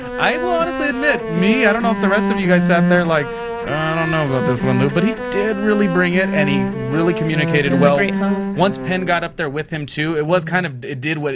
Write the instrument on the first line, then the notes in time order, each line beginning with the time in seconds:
cello
0.00 B3
0.61 C4
0.90 A#3
1.19 A3
1.81 G3
2.43 F3
3.06 A#3
3.67 F4
4.26 B3
4.59 G3
4.90 A3
5.17 B3
5.49 C4
6.11 G3
6.72 A3
7.32 E3
7.64 F3
7.93 G3
8.54 C3